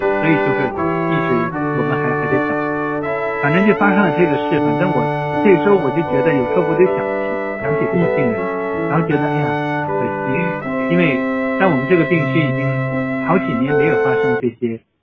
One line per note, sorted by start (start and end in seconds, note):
0.00 0.75 G3
0.00 0.73 D4
0.00 1.48 G4
0.00 0.73 B4
0.76 1.51 E3
0.76 1.51 E4
0.76 1.52 C#5
1.51 2.27 D3
1.51 3.03 F#4
1.51 6.04 A4
1.51 3.02 D5
2.28 3.04 D4
3.02 3.78 C#4
3.02 3.79 E4
3.02 3.77 E5
3.77 4.54 D4
3.77 7.58 D4
3.77 6.81 F#5
4.55 5.31 D3
5.34 5.66 D4
5.66 6.04 C#4
6.04 6.46 B3
6.04 7.56 B4
6.47 6.84 A3
6.84 7.60 G3
6.84 9.09 E5
7.59 7.98 A3
7.59 7.97 C#4
7.59 9.88 A4
7.98 8.36 G3
7.98 8.34 B3
8.34 8.73 F#3
8.34 9.10 C#4
8.73 9.11 E3
9.09 9.87 D3
9.09 10.64 D4
9.09 9.85 F#5
9.87 10.62 G3
9.87 13.67 G4
9.87 10.61 B4
10.61 12.13 C4
10.61 14.40 C4
10.61 13.65 E5
12.13 12.89 C3
12.91 13.67 C4
13.66 14.40 A3
13.66 14.40 A4
13.66 14.40 F#5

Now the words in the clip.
所以就是一直我们还还得等，反正就发生了这个事。反正我这周我就觉得有时候我就想起想起这个病人，然后觉得哎呀可惜，因为在我们这个病区已经好几年没有发生这些